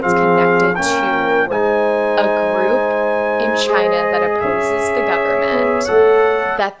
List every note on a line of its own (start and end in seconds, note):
0.00 0.77 F3
0.00 0.73 C4
0.00 0.75 G#4
0.00 0.75 F5
0.75 1.48 A#3
0.75 1.50 C#4
0.75 1.48 A#4
0.75 1.48 G5
1.48 4.41 G#3
1.48 3.66 D#4
1.48 4.40 C5
1.48 3.69 G#5
3.66 5.85 G#4
3.66 4.40 D#5
4.40 5.51 C#4
4.40 6.60 C#5
4.40 5.85 E5
5.51 5.87 B3
5.85 6.60 A3
5.85 6.60 A4
5.85 6.58 F#5